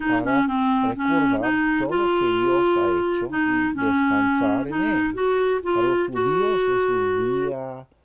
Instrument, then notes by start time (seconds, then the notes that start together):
clarinet
0.00 D#4
0.23 C#4
0.47 C4
0.96 C#4
1.39 D#4
1.89 F4
3.29 D#4
3.74 C#4
4.68 D#4
5.14 F#4
5.62 F4
6.12 F#4